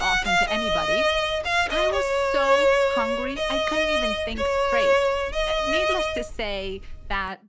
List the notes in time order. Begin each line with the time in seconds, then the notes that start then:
0.00 F#5
0.24 F5
0.47 D#5
1.44 F5
1.70 D#5
1.92 C#5
3.35 D#5
4.37 C#5
5.32 D#5